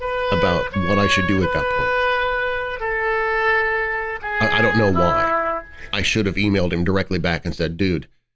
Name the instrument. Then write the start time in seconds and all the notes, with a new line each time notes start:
oboe
0.00 B4
0.72 C#5
1.41 B4
2.80 A4
4.21 G#4
4.94 E4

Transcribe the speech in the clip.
about what I should do at that point. I, I, don't know why. I should have emailed him directly back and said, dude,